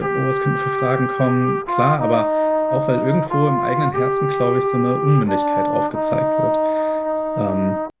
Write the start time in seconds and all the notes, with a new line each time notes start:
0.01 G4
1.66 F4
1.98 D#4
3.29 F4
3.93 G4
5.27 D4
5.93 D#4